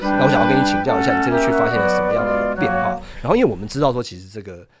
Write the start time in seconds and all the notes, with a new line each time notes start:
0.00 G3 D4 B4 G5
0.84 A3 C#4 A4 F#5
1.29 A#3 G4 E5
1.49 F#4
1.70 F#3 B3 D5
2.14 B2 G#3 F4
2.55 F#3 A#3 F#4 C#5